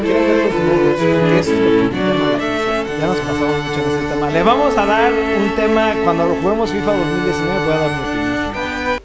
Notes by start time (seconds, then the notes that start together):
0.00 A3 E4 A4 C5
0.50 D3 F4 B4
0.97 E3 E4 G#4
1.20 D4
1.43 A2 C#4 E4 A4
1.91 F#3 D4 F#4 D5
2.15 D3
2.38 A3 A4 E5
2.64 C#4
2.84 D3 D4 F#5
4.28 A3 C#4 E5
6.62 D3 D4 F#5
8.04 D4
8.53 B3 B4 G5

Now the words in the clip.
Quiero ver los modos, porque eso es lo que me llama la atención. Ya nos pasamos mucho en este tema. Le vamos a dar un tema, cuando juguemos FIFA 2019 voy a dar mi opinión final.